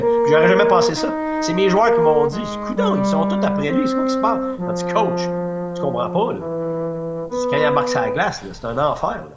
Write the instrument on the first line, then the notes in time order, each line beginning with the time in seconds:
bassoon
0.00 A#3
0.94 D#4
1.84 A#3
2.30 G#3
2.75 G3
3.66 C4
4.57 F3
6.38 E3
7.28 B3